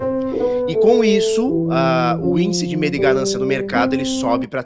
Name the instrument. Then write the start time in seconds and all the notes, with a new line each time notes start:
tuba
0.00 C4
0.39 B3
0.73 A3
1.47 E3
2.22 F3
2.97 G3
3.73 C4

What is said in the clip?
E com isso, uh, o índice de medo e ganância do mercado ele sobe para